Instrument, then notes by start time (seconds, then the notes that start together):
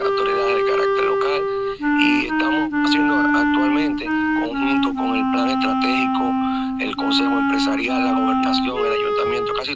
clarinet
0.00 G4
1.78 D4
2.25 D#4
2.69 D4
4.02 D#4
4.49 C#4
4.92 C4
6.95 C#4
7.84 C4
8.73 G#4